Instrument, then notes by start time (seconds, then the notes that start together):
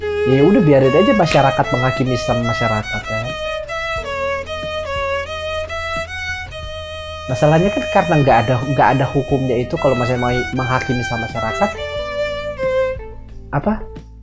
violin
0.00 G#4
0.83 C#5
1.22 D#5
1.63 E5
2.06 D#5
2.43 E5
2.82 F#5
3.04 E5
3.23 D#5
3.68 E5
4.04 C#5
4.46 D#5
4.85 C#5
5.26 D#5
5.68 E5
6.07 F#5
6.51 D#5
9.75 E5
10.14 F#5
10.55 G5
11.34 E5
11.77 D5
12.56 C5